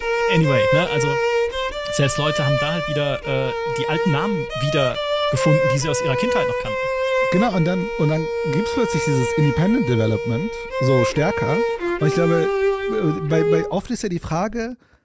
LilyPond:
\new Staff \with { instrumentName = "violin" } { \time 4/4 \tempo 4 = 140 ais'4 c''4 ais'4. c''8 | d''2.~ d''8 ais'8~ | ais'2~ ais'8 dis''4 d''8~ | d''8 c''4 b'2 c''8~ |
c''4. ais'2~ ais'8~ | ais'1~ | ais'4 c''4 ais'4. f'8 | g'2. gis'4 | }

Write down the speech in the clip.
anyway, ne, also selbst Leute haben da halt wieder äh, die alten Namen wieder gefunden, die sie aus ihrer Kindheit noch kannten. Genau, und dann, und dann gibt's plötzlich dieses Independent Development so stärker. Und ich glaube, bei, bei oft ist ja die Frage,